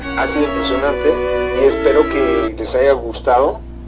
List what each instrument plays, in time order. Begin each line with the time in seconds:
0.00 cello A#3, viola C#4, violin C#5 F#5
0.43 violin E5
0.83 cello B3, viola F#4, violin B4 D5
1.65 cello C#4, viola E4, violin A4 E5
2.09 violin G4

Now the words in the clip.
ha sido impresionante y espero que les haya gustado